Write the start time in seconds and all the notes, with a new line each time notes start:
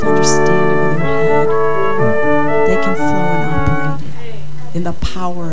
0.00 D3 A3 F#4 D5
0.97 A3 C#4 A4 E5
1.27 D4
1.46 E4 C#5
1.73 G3
1.96 F#3 A3 D5
2.21 D3 D4
2.47 A3 E5
2.73 C#4
2.96 D3 D4 F#5
3.50 C#4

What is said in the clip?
to understand it with their head, but they can flow and operate it in the power